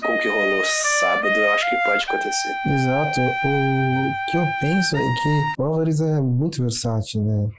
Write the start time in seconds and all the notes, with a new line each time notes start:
0.02 D#5
0.83 D5
1.22 D#5
1.61 F5
2.07 G5
4.94 A#5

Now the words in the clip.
com o que rolou sábado, eu acho que pode acontecer. Exato. O que eu penso é que o Álvares é muito versátil, né?